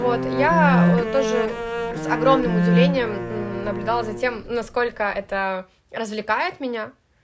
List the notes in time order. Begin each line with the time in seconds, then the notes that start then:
0.00 C3
0.49 F3
1.00 A3
1.49 A#3
1.94 D#3
2.45 F3
2.94 A#2